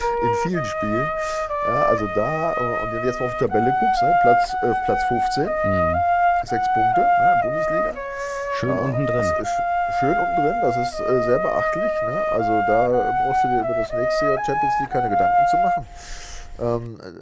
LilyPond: \new Staff \with { instrumentName = "flute" } { \time 4/4 \tempo 4 = 121 ais'4 dis''2 d''4 | dis''2. fis''4 | f''4 fis''2 dis''4 | f''4 fis''4 f''4 dis''4 |
cis''2 dis''4 f''4~ | f''2 dis''2~ | dis''4 f''4 fis''4. e''8 | dis''4 gis''4 fis''8 f''4. | }